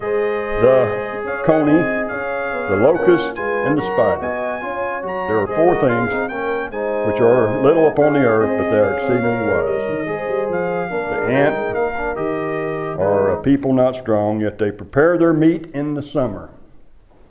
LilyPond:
<<
  \new Staff \with { instrumentName = "trumpet" } { \time 4/4 \tempo 4 = 143 dis''2. f''8 fis''8 | gis''4 f''2 fis''4 | gis''4 ais''4 gis''2 | ais''4 dis''4 f''4 g''4 |
gis''2. f''4 | dis''4 f''2 dis''4~ | dis''4 f''2 g''4 | f''4 dis''2 b'4 | }
  \new Staff \with { instrumentName = "horn" } { \time 4/4 c''2. cis''4 | dis''4 cis''2. | b'4 ais'4 dis''4 cis''4~ | cis''4 c''8 ais'8 gis'4 ais'4 |
c''2. gis'4 | c''8 dis''8 cis''2. | c''2 ais'2~ | ais'2. gis'4 | }
  \new Staff \with { instrumentName = "trombone" } { \time 4/4 gis'1~ | gis'2. cis'4 | f'4 fis'2 f'4 | fis'4 gis'8 fis'8 f'8 dis'8 cis'4 |
dis'2. cis'4 | gis'2 ais'2 | gis'2 d'4 dis'4~ | dis'8 d'8 g'2 dis'4 | }
  \new Staff \with { instrumentName = "tuba" } { \time 4/4 gis2. cis'4 | c'4 cis'4 b4 ais4 | gis4 fis4 b4 cis'4 | fis4 gis4 cis'8 c'8 ais4 |
gis2. cis'4 | c'4 cis'8 c'8 ais8 gis8 g8 dis8 | gis8 g8 f4 ais8 gis8 g8 gis8 | ais4 dis2 gis4 | }
>>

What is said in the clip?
the coney, the locust, and the spider. There are four things which are little upon the earth, but they are exceedingly wise. The ant, are a people not strong, yet they prepare their meat in the summer.